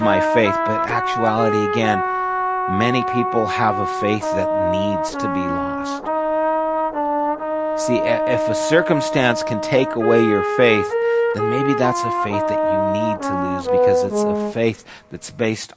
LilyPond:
\new Staff \with { instrumentName = "trombone" } { \time 4/4 \tempo 4 = 132 dis'4 e'4 fis'4 gis'4 | fis'1~ | fis'4~ fis'16 dis'2 cis'8.~ | cis'4~ cis'16 dis'2 d'8.~ |
d'16 dis'2.~ dis'8.~ | dis'2 gis'2 | ais'4 gis'4 f'4 dis'4~ | dis'4 cis'4 b4 gis4 | }